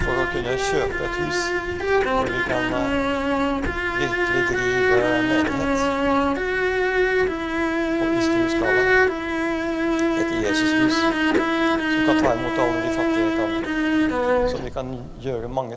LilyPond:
\new Staff \with { instrumentName = "cello" } { \time 4/4 \tempo 4 = 132 f'4 g'4 f'2 | g'8 c'8 f'8 dis'8 cis'2 | f'2 fis'4 dis'4 | cis'2 fis'2 |
e'2. fis'4 | e'2. dis'4 | e'8 dis'8 e'4 dis'4 e'4~ | e'2 dis'4 b4 | }